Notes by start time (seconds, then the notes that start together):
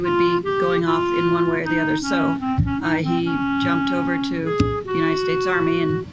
0.02 F4
0.42 G4
0.83 F4
1.62 D#4
2.01 C#4
2.38 C4
2.63 C#4
2.79 D#4
3.01 C4
3.22 C#4
4.43 G#4
4.84 F#4